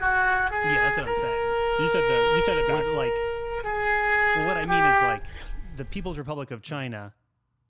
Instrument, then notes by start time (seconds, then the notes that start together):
oboe
0.00 F#4
0.50 G#4
1.05 A#4
3.63 G#4
4.67 G4